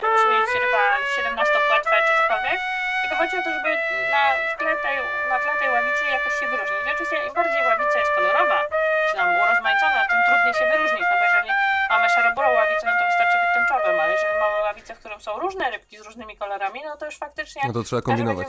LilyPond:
\new Staff \with { instrumentName = "trumpet" } { \time 4/4 \tempo 4 = 131 a'4 b'4 cis''4 d''4 | e''4 fis''2. | e''2 d''2~ | d''1 |
e''4 d''2 dis''4 | f''4 g''4 f''4 dis''4 | f''4 g''4 f''4 dis''4 | f''2 dis''2 | }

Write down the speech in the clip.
nie musi być ryba 17-płetwe czy cokolwiek, tylko chodzi o to, żeby na tle tej, na tle tej ławicy jakoś się wyróżnić. I oczywiście im bardziej ławica jest kolorowa, czy tam urozmaicona, tym trudniej się wyróżnić, no bo jeżeli mamy szaroburą ławicę, no to wystarczy być tęczowym, ale jeżeli mamy ławicę, w którym są różne rybki z różnymi kolorami, no to już faktycznie no to trzeba kombinować.